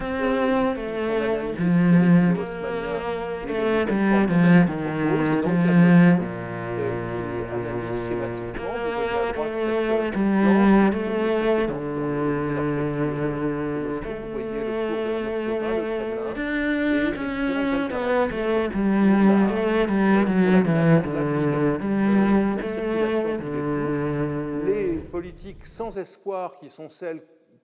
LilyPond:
\new Staff \with { instrumentName = "cello" } { \time 4/4 \tempo 4 = 77 c'4 a4 f4 ais4~ | ais8 a8 g8 f8 dis4 f4 | ais,2. ais4 | a4 g4 a4 d4~ |
d2 a2~ | a4 d'4 cis'4 b8 a8 | g4 a8 g8 fis8 e8 d4 | g4 a4 d2 | }